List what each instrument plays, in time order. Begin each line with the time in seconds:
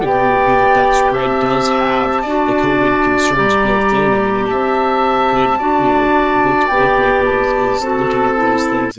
0.00 bassoon B3, clarinet G4, oboe D5, flute G5
1.13 bassoon C4, oboe E5, flute A5
2.22 bassoon D4, clarinet F#4, oboe D5
3.34 bassoon G3, clarinet G4, flute A#5
4.45 bassoon C4, oboe E5, flute A5
5.58 bassoon D4, clarinet F#4, oboe D5
6.67 bassoon B3, clarinet G4, flute G5
7.25 flute A5
7.79 bassoon C4, clarinet F#4, oboe A4
8.35 clarinet E4